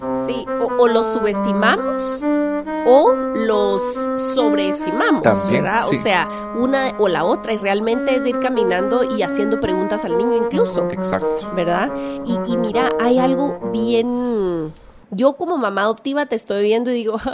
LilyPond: \new Staff \with { instrumentName = "bassoon" } { \time 4/4 \tempo 4 = 137 c4 c'8 b8 a4 g4 | c'4 d'4 dis'4 c'4 | b4 c'4 d'4 dis'4 | g4 gis2.~ |
gis2 cis'4 c'8 ais8 | c'4 cis'4 dis'4 ais4 | fis8 f8 fis8 dis8 gis4 cis4 | fis8 f8 dis4 f4 ais,4 | }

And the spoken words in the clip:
Sí, o, o, lo subestimamos o los sobreestimamos, ¿verdad? O sea, una o la otra, y realmente es ir caminando y haciendo preguntas al niño incluso. Exacto. ¿Verdad? Y, y mira, hay algo bien yo como mamá adoptiva te estoy viendo y digo,